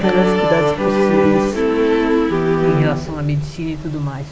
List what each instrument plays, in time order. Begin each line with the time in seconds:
0.00 cello F#3, viola D4, violin A4 D5
0.39 cello D3
0.76 cello G3, violin G4 B4
1.51 cello A3, viola C4, violin E4 A4
2.29 cello E3, viola B3, violin G4